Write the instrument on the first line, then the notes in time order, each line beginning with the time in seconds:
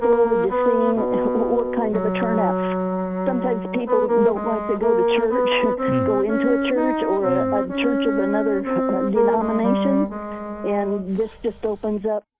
bassoon
0.00 A#3
0.48 B3
0.94 B2
1.92 F#3
3.86 B3
4.07 A#3
4.35 G#3
4.79 A#3
5.29 B3
5.77 C4
6.27 C#4
6.74 D#4
7.21 C4
7.67 C#4
8.63 C4
9.14 A#3
9.38 G#3
9.62 G3
10.08 G#3